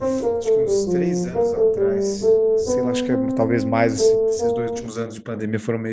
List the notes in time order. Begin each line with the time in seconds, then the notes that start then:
0.00 C4
0.22 A#3
0.44 A3
0.66 G3
0.86 F3
1.34 A#3
1.55 A3
1.75 G3
2.21 A3
2.66 B3
3.09 C4
3.98 A3
4.39 A#3